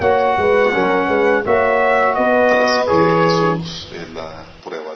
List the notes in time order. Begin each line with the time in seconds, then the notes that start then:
0.00 A#3 F#4 C#5 F#5
0.37 G#3 B4
0.72 F#3 C#4 A#4
1.07 G#3 B4
1.44 A#3 F#4 C#5 E5
2.14 B3 B4 D#5
2.86 E3 G#4 C#5